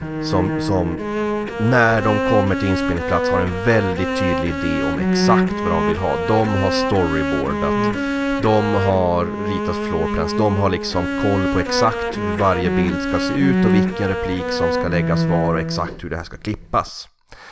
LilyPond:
\new Staff \with { instrumentName = "cello" } { \time 4/4 \tempo 4 = 121 dis2 gis4 ais4 | c'4 cis'4 b4 ais4 | c'4 cis'4 fis4 gis4 | ais4 c'4 cis'4 gis4 |
cis'4 ais4 gis2~ | gis2 cis'4. b8 | ais8 gis8 ais8 fis8 cis'4 fis4 | ais4 b4 e2 | }